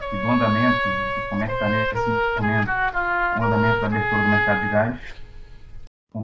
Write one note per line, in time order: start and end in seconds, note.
0.00 1.45 C#5
1.48 1.94 C5
1.94 2.41 A#4
2.41 2.65 G#4
2.66 2.91 F#4
2.93 3.40 F4
3.40 3.89 A#4
3.91 4.87 G#4